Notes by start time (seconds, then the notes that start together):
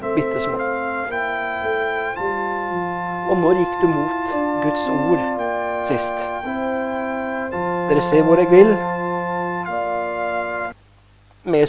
0.00 A3 C4 C5 E5
0.58 F5
1.07 A#3 E4 G5
1.62 A3
2.15 G3 F4 A5
2.70 F3
3.25 F4
3.79 E4
4.29 D4 D5
4.84 C4
5.36 A#3 G5
6.44 C4 E4 C5
7.51 F3 F4 A5
9.65 A#3 D5 F5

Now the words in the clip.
bitte små. Og når gikk du mot Guds ord sist? Dere ser hvor jeg vil. Med